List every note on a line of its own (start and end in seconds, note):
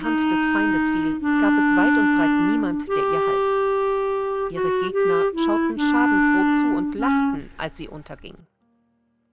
0.00 1.20 D#4
1.20 2.84 D4
2.87 4.51 G4
4.52 4.91 F#4
4.91 5.32 G4
5.32 5.73 E4
5.74 6.95 D4
6.95 7.36 C#4